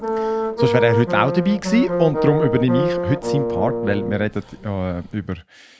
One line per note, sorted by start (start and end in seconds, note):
0.00 0.53 A3
0.56 1.05 A#3
1.05 1.58 F3
1.63 1.86 F#3
1.86 2.12 F3
2.12 2.64 D#3
2.67 3.19 F3
3.21 4.26 A#2